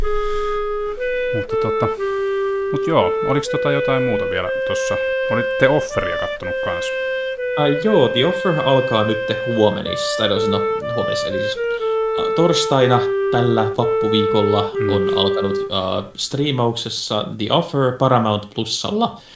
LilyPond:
\new Staff \with { instrumentName = "clarinet" } { \time 4/4 \tempo 4 = 122 gis'2 b'4 a'4 | g'2 a'4 b'4~ | b'4 c''2. | d''4 c''2 b'4 |
c''1 | d''4 a'4 d''4 c''8 ais'8 | a'2 g'2 | a'2 g'2 | }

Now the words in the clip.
Mutta tota, mut joo, oliko tota jotain muuta vielä tuossa? Olitte Offeria kattonut kanssa? Uh, joo, The Offer alkaa nyt huomenissa, tai no, huomenissa, eli siis torstaina tällä vappuviikolla mm. on alkanut uh, striimauksessa The Offer Paramount Plusalla.